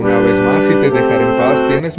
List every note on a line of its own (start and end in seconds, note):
0.00 0.89 G3
0.00 0.90 D4
0.00 1.34 G4
0.00 0.91 B4
0.89 1.78 A3
0.89 1.80 C4
0.89 1.80 C5
1.34 1.79 F#4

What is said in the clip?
una vez más y te dejaré en paz, tienes